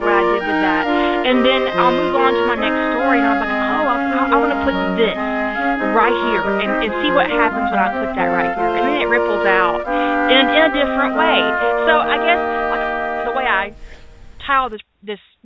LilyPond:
<<
  \new Staff \with { instrumentName = "flute" } { \time 4/4 \tempo 4 = 140 d''4 g''4 f''4 dis''4~ | dis''4 cis''4 dis''4 f''4 | dis''4 f''2 dis''4~ | dis''4 f''8 dis''8 cis''4 dis''4 |
c''4 d''8 f''4 e''8 f''4~ | f''4 d''2 f''4~ | f''4 dis''2 d''4 | dis''1 | }
  \new Staff \with { instrumentName = "oboe" } { \time 4/4 ais'2.~ ais'8 c''8~ | c''4 ais'4 gis'2~ | gis'2 ais'2 | gis'2 ais'4. g'8 |
gis'4 f'4 g'4 a'4 | c''4 ais'2 g'4~ | g'2 f'2 | g'1 | }
  \new Staff \with { instrumentName = "clarinet" } { \time 4/4 f'4 dis'4 f'4 g'4 | f'2 dis'4 cis'4 | c'4 cis'2. | c'4 cis'8 dis'8 f'4 g'8 dis'8 |
f'8. dis'16 d'8 c'8 ais8 c'4. | f'2. d'4~ | d'4 c'2 ais4~ | ais1 | }
  \new Staff \with { instrumentName = "bassoon" } { \time 4/4 ais4 dis'4 d'4 c'4 | f4 ais4 c'4 cis'4 | gis4 cis'8 c'8 ais8 gis8 fis4 | gis4 cis'8 c'8 ais8 gis8 g8 c'8 |
gis8 f8 ais8 gis8 g8 c'8 f4 | a4 ais2 b4~ | b4 c'4 a4 ais4 | dis1 | }
>>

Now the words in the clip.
what I did with that, and then I'll move on to my next story and I'm like, oh, I I want to put this right here and and see what happens when I put that right here, and then it ripples out in in a different way. So I guess like the way I title this this